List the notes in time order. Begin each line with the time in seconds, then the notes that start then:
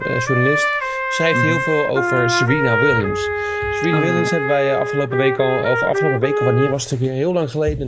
0.00 C5
0.26 D5
0.81 C5
1.95 F4
2.47 A#4
3.03 G#4
5.10 G4
5.38 G#4
5.63 A#4
5.93 G4
6.22 G#4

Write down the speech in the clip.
eh, journalist, schrijft heel veel over Serena Williams. Serena Ah. Williams hebben wij eh, afgelopen week al, of afgelopen week, of wanneer was het weer, heel lang geleden.